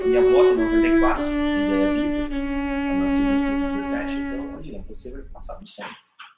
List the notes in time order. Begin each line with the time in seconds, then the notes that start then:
0.00 F#4
0.57 E4
1.16 D4
2.30 C#4